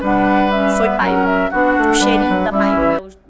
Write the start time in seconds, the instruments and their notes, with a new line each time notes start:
0.00 bassoon G3, clarinet D4, oboe B4, flute F#5
0.51 clarinet C#4, flute E5
0.77 clarinet B3
1.00 bassoon F#3, clarinet C#4, oboe A#4, flute F#5
1.26 flute E5
1.50 bassoon B3, clarinet D4, oboe F#4, flute F#5
1.77 bassoon A3
1.99 bassoon G3, oboe B4
2.29 bassoon F#3
2.50 bassoon G3, clarinet C#4, oboe E4, flute E5
2.74 bassoon E3